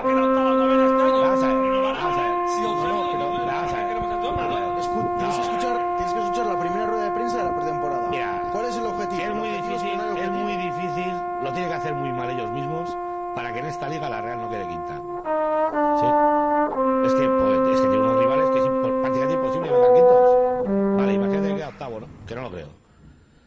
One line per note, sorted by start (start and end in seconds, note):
0.00 1.97 C4
1.99 15.24 F4
15.24 15.72 D#4
15.72 16.70 D4
16.73 19.66 C4
19.66 20.64 B3
20.64 21.62 G3